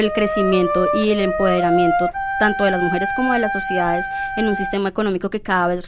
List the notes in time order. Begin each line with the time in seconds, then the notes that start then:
0.00 D#5
0.51 D5
1.06 D#5
1.57 F5
2.13 G5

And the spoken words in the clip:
el crecimiento y el empoderamiento tanto de las mujeres como de las sociedades en un sistema económico que cada vez